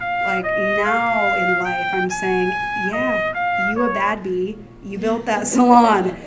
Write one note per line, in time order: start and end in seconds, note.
0.00 0.42 F5
0.43 0.84 D#5
0.84 1.65 F5
1.65 2.06 G5
2.09 2.92 G#5
2.92 3.34 D#5
3.34 3.75 F5
3.75 4.17 C#5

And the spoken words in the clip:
Like now in life I'm saying, yeah, you a bad bee You built that salon.